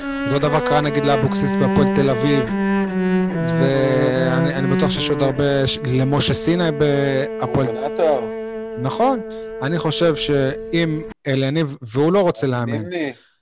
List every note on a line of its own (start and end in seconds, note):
0.00 0.41 C#4
0.41 0.82 B3
0.85 1.26 A3
1.26 2.06 G3
2.06 2.47 A3
2.48 2.88 G3
2.88 3.29 F#3
3.33 3.72 E3
3.72 4.13 D3
4.15 4.54 E3
4.54 4.94 F#3
4.94 5.35 D3
5.35 11.10 A3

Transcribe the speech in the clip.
אותו דבר קרה נגיד לאבוקסיס בהפועל תל אביב, ואני אני בטוח שיש עוד הרבה, למשה סיני בהפועל... הוא נכון, אני חושב שאם אליניב, והוא לא רוצה לאמן, נימני,